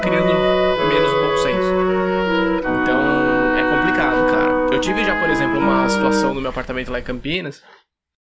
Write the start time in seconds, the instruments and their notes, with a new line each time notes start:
0.00 bassoon F#3, clarinet F#4, oboe B4, flute D#5
0.75 bassoon E3, clarinet G#4, flute C#5
1.51 bassoon F#3, clarinet F#4
1.87 oboe A#4
2.24 clarinet E4, flute B4
2.61 bassoon B2, clarinet D#4, oboe F#4
4.09 bassoon B3
4.83 bassoon G#3, oboe G#4
5.24 clarinet E4
5.56 bassoon G3, flute A#4, oboe A#4
5.93 clarinet D#4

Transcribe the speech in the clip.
criando menos bom senso. Então é complicado, cara. Eu tive já, por exemplo, uma situação no meu apartamento lá em Campinas